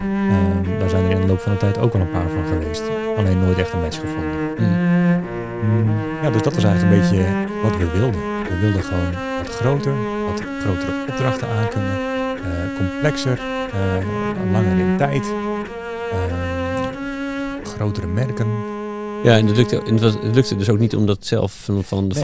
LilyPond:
\new Staff \with { instrumentName = "cello" } { \time 4/4 \tempo 4 = 92 g4 a4 ais4 dis4 | a4 ais4 dis4 f4 | ais,4 dis4 f4 g8 gis8 | ais8 gis8 dis'8 cis'8 c'8 ais8 gis4 |
cis'4 c'8 ais8 c'4 cis'4~ | cis'8 c'8 ais8 gis8 fis4 gis4 | ais4 c'4 cis'4 gis4~ | gis1 | }